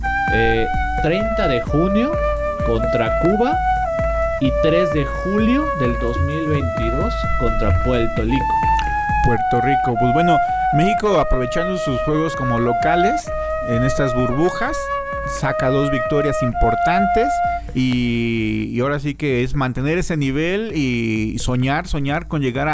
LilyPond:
\new Staff \with { instrumentName = "flute" } { \time 4/4 \tempo 4 = 109 g''4 fis''4 e''4 d''4~ | d''4 e''4 fis''4 e''4 | d''4 cis''2. | e''2. a''4 |
gis''4 fis''4 f''4 fis''8 f''8 | dis''2 cis''4 f''4 | dis''2 cis''2 | dis''2 f''2 | }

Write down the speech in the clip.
Eh, 30 de junio contra Cuba. Y 3 de julio del 2022 contra Puerto Rico. Puerto Rico. Pues bueno, México aprovechando sus juegos como locales en estas burbujas, saca dos victorias importantes y, y ahora sí que es mantener ese nivel y soñar, soñar con llegar a,